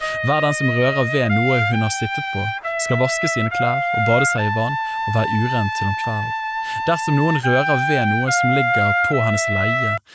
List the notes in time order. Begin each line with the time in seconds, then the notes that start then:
0.00 D#5
1.29 F5
1.72 G5
2.63 E5
3.51 F5
4.37 A5
7.42 G5
8.26 F5
9.13 E5